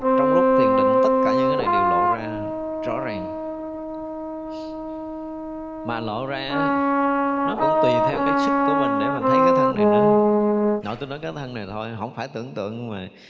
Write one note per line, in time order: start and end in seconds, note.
0.00 1.62 C4
1.65 2.18 F4
2.18 6.48 D#4
6.48 7.56 C#4
7.58 8.13 D#4
8.15 9.20 C#4
9.20 9.74 C4
9.74 10.82 G#3